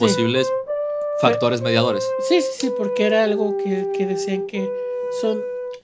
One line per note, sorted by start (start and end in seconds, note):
0.00 0.32 B4
0.32 0.65 C5
0.67 1.60 D5
1.60 2.57 C5
2.58 3.23 B4
3.23 4.52 G4
4.53 5.82 B4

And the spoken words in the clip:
posibles factores mediadores. Sí, sí, sí, porque era algo que, que decían que son.